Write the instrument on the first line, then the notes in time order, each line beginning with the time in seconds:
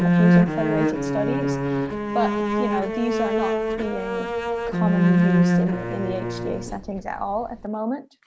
cello
0.00 F3
0.47 D#3
0.94 C#3
1.89 G#3
2.83 A3
3.81 A#3
4.72 F3
5.71 A#2